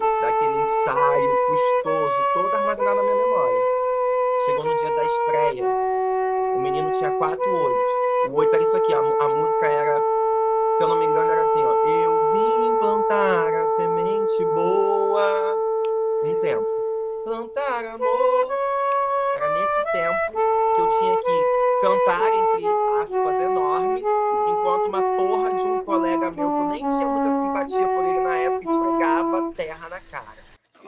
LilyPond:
\new Staff \with { instrumentName = "saxophone" } { \time 4/4 \tempo 4 = 65 a'4 b'4 cis''4 b'4~ | b'4 ais'4 fis'2 | b'4 a'2.~ | a'1~ |
a'2.~ a'8 b'8 | cis''4 d''8 e''8 a'4 b'4 | a'8 gis'8 fis'4 gis'4 fis'4 | e'8 d'8 cis'4 fis'4 e'4 | }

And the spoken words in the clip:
daquele ensaio custoso, todo armazenado na minha memória. Chegou no dia da estreia. O menino tinha quatro oitos. O oito era isso aqui. A, a música era, se eu não me engano, era assim, ó. Eu vim plantar a semente boa. Um tempo. Plantar amor. Era nesse tempo que eu tinha que cantar entre aspas enormes, enquanto uma porra de um colega meu, que eu nem tinha muita simpatia por ele na época, esfregava terra na cara.